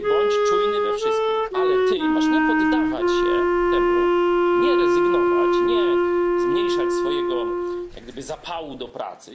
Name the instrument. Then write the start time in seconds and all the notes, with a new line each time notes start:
clarinet
0.00 G#4
0.98 A4
1.51 F#4
1.96 D#4
2.97 F4